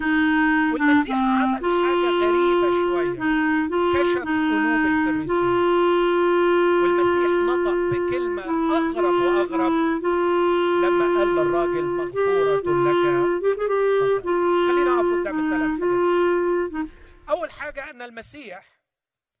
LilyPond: \new Staff \with { instrumentName = "clarinet" } { \time 4/4 \tempo 4 = 114 dis'4. d'8 c'4 f'4~ | f'2 dis'4 f'4 | dis'2 f'2~ | f'1 |
e'4 f'4 e'4 f'4~ | f'2. g'4 | f'4. g'16 gis'16 g'4 f'4~ | f'4 dis'4 f'4.~ f'16 dis'16 | }